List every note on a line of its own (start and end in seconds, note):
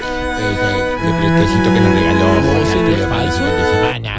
0.00 0.99 B3
0.00 0.99 D#4
0.00 3.44 B4
0.00 0.96 F#5
0.96 1.47 E3
0.96 3.43 E4
0.96 2.93 G#5
1.47 1.97 F#3
1.97 2.44 G#3
2.44 2.93 A3
2.96 3.93 B3
2.96 3.93 F#5
3.43 3.93 D#4
3.43 3.93 A4